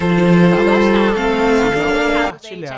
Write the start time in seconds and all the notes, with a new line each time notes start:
0.00 F3 F4 A4 C5
0.56 G3
1.14 A3 C4 F5
1.73 A#3 D4